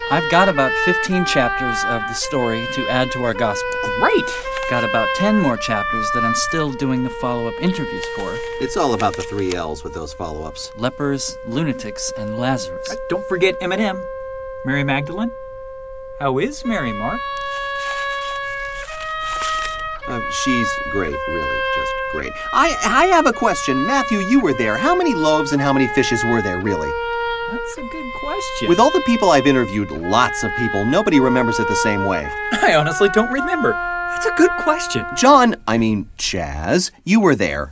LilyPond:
\new Staff \with { instrumentName = "oboe" } { \time 4/4 \tempo 4 = 54 ais'8 a'8 g'4 c''4 b'4 | c''4 d''4 ais'2~ | ais'4 c''2.~ | c''2. cis''4~ |
cis''4 dis''4 cis''4 c''4 | dis''4 cis''4 c''8 ais'8 gis'4 | ais'4 c''2 gis'4 | ais'4 gis'8 fis'8 f'2 | }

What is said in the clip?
I've got about 15 chapters of the story to add to our gospel. Great. Got about 10 more chapters that I'm still doing the follow up interviews for It's all about the three L's with those follow ups. lepers, lunatics, and Lazarus. Don't forget Eminem. Mary Magdalene. How is Mary, Mark? Uh, she's great, really, just great. I, I have a question. Matthew, you were there. How many loaves and how many fishes were there, really? That's a good question. With all the people I've interviewed, lots of people, nobody remembers it the same way. I honestly don't remember. That's a good question. John, I mean, Chaz, you were there.